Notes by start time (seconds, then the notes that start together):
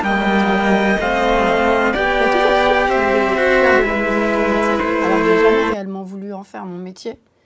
0.00 G3 A#3 D#5 G5
0.98 A3 C4 F5
1.92 B3 G4 D5 G5
2.87 C4 C5 E5
3.36 F#4
3.83 G#3 E4 B4
4.79 A3 C5
5.24 A4